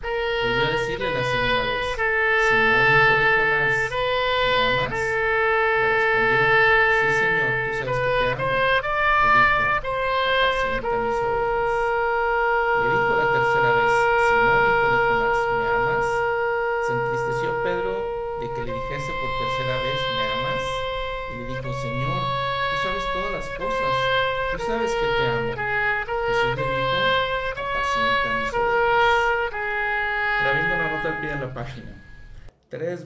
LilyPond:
\new Staff \with { instrumentName = "oboe" } { \time 4/4 \tempo 4 = 61 ais'4 b'4 a'2 | b'4 a'2. | b'8 c''8 d''4 c''4 ais'4~ | ais'1~ |
ais'2. c''4~ | c''2 cis''2 | c''4 ais'4 gis'8 ais'8 c''4 | cis''4 ais'4 gis'2 | }